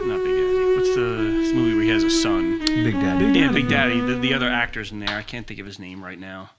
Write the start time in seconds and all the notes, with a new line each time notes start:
0.00 F#4
1.17 E4
2.60 D#4
2.93 C#4
3.48 B3